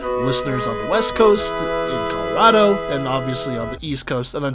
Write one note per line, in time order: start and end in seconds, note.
0.00 0.44 B3
0.00 0.43 F#4
0.00 3.78 B4
0.00 1.34 D#5
0.43 0.89 G#3
0.43 0.87 G#4
0.88 1.33 B3
0.88 1.10 A4
1.14 1.32 F#4
1.32 3.78 E3
1.32 3.76 G#4
1.32 3.78 E5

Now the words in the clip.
listeners on the West Coast in Colorado and obviously on the East Coast and then